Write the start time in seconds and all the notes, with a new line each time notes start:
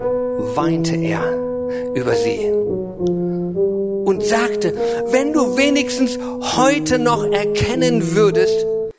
0.00 B3
0.59 E3
1.18 B3
2.10 A#3
2.36 G#3
2.68 F#3
2.99 F3
3.54 G3
4.15 G#3
4.77 A#3
5.33 B3
6.52 D#3
7.14 G#3
7.73 E3
8.31 A3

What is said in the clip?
weinte er über sie und sagte, wenn du wenigstens heute noch erkennen würdest,